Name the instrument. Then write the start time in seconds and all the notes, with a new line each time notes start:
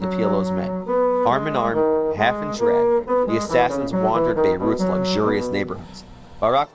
bassoon
0.00 F#3
0.85 B3
1.29 G#3
1.72 D#3
2.15 G#3
2.58 A#3
3.06 B3
3.26 G#3
3.48 E3
3.67 C#3
3.92 F#3
4.12 E3
4.34 D#3
4.58 B2
4.78 F#3
5.22 B2